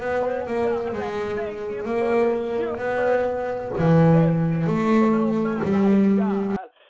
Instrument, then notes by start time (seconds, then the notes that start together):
double bass
0.00 B3
0.46 A#3
0.92 G#3
1.85 A#3
2.77 B3
3.78 E3
4.67 A3
5.63 G3